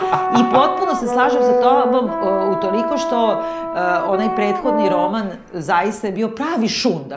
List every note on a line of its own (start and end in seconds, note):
0.00 1.02 F#4
1.02 2.05 B3
2.05 4.11 E4
4.11 4.62 F#4
4.62 5.13 D4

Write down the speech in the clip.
I potpuno se slažem sa tobom u toliko što uh, onaj prethodni roman zaista je bio pravi šund.